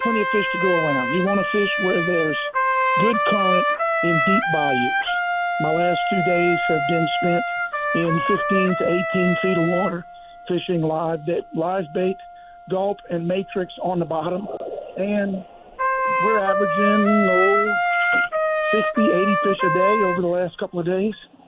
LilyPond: \new Staff \with { instrumentName = "trumpet" } { \time 4/4 \tempo 4 = 95 c''2 d''2 | c''4 d''4 e''4 g''4 | f''1~ | f''16 d''8 cis''8 d''8 e''2 f''16~ |
f''1~ | f''1~ | f''4 c''4 d''4 e''4 | f''4 dis''4 d''4 c''4 | }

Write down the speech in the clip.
plenty of fish to go around. You want to fish where there's good current in deep bayous. My last two days have been spent in 15 to 18 feet of water, fishing live live bait, gulp, and matrix on the bottom, and we're averaging oh 60, 80 fish a day over the last couple of days.